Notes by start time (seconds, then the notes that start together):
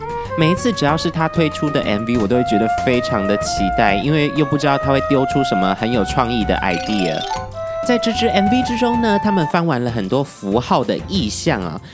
0.00 A#4
0.29 C5
0.56 C#5
1.14 D#5
2.31 F5
2.88 D#5
3.45 F5
4.06 C#5
4.62 D#5
5.17 F5
5.75 F#5
7.53 E5
8.10 F#5
8.66 A5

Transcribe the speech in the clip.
每一次只要是他推出的 MV，我都会觉得非常的期待，因为又不知道他会丢出什么很有创意的 idea。在这支 MV 之中呢，他们翻玩了很多符号的意象啊。